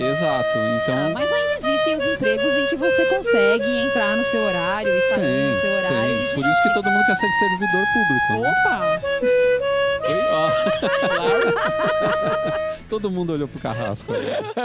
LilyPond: \new Staff \with { instrumentName = "clarinet" } { \time 4/4 \tempo 4 = 150 dis''2. d''4 | dis''4 cis''8 c''8 cis''4 c''4 | ais'4 cis''2. | c''4 cis''2. |
f''4 fis''4 ais''4 gis''4~ | gis''4 fis''4 dis''8 cis''8 b'4 | cis''4 dis''2 cis''4 | ais'4 dis''2. | }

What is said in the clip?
Exato. Então. Ah, mas ainda existem os empregos em que você consegue entrar no seu horário e sair tem, no seu horário. tem. E, gente, Por isso que todo mundo quer ser servidor público. né? Opa! Ó. todo mundo olhou pro carrasco.